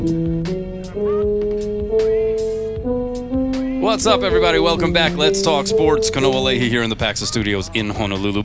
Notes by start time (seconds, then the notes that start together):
0.00 E3
0.45 F#3
0.95 G#3
1.89 A3
2.84 B3
3.30 C4
4.05 B3
4.28 A3
4.52 G3
4.76 F3
5.20 G3
5.68 A3
6.19 G3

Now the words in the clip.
What's up, everybody? Welcome back. Let's talk sports. Kanoa Leahey here in the Paxa Studios in Honolulu.